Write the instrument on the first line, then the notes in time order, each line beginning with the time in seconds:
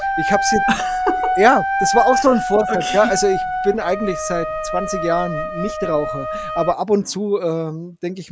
flute
0.00 G5
0.76 F#5
1.48 G5
2.26 F#5
3.77 D#5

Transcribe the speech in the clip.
Ich habe sie, ja, das war auch so ein. Ja, Okay. also ich bin eigentlich seit 20 Jahren Nichtraucher, aber ab und zu ähm, denke ich